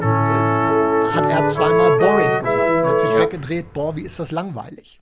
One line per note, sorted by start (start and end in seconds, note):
0.00 0.68 A2
0.00 1.11 C#4
0.00 1.12 E4
0.00 1.31 A4
0.68 1.11 A3
1.11 1.55 D3
1.11 1.54 D4
1.11 1.34 F#4
1.31 1.55 G#4
1.31 1.53 B4
1.54 1.98 A3
1.54 1.98 E4
1.54 2.42 A4
1.54 1.98 C#5
1.98 2.20 G#3
1.98 2.43 F#4
1.98 2.42 D#5
2.22 2.43 F#3
2.43 2.65 G#3
2.43 3.31 E4
2.43 3.09 B4
2.43 2.83 E5
2.65 2.86 E3
2.83 3.30 A3
2.83 3.27 C#5
3.10 3.32 A4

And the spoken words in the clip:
äh, hat er zweimal boring gesagt und hat sich ja. weggedreht, boah, wie ist das langweilig.